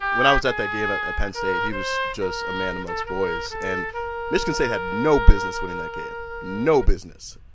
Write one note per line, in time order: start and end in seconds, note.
0.00 0.42 G4
0.44 1.31 G#4
1.34 1.71 A#4
1.71 2.15 C5
2.20 2.86 A#4
2.87 3.05 A4
3.05 3.49 A#4
3.50 3.93 A4
3.93 6.88 A#4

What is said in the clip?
When I was at that game at, at, Penn State, he was just a man amongst boys, and Michigan State had no business winning that game. No business.